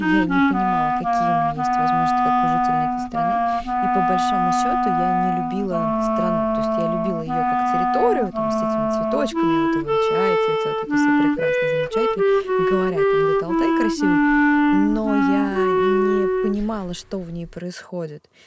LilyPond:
\new Staff \with { instrumentName = "clarinet" } { \time 4/4 \tempo 4 = 116 dis'8 cis'8 b4 ais4 b4~ | b2 ais4 b4~ | b2. a4~ | a2 b2 |
a2 e'4 a'4~ | a'4 d'4 b'4 a'8 g'8 | fis'4 g'4 e'4 d'4~ | d'4 cis'4 fis'2 | }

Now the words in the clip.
Я не понимала, какие у меня есть возможности как у жителя этой страны. И по большому счету я не любила страну. То есть я любила ее как территорию, там, с этими цветочками, вот Иван-чай цветет, это все прекрасно, замечательно. Говорят, там где-то Алтай красивый, но я не понимала, что в ней происходит.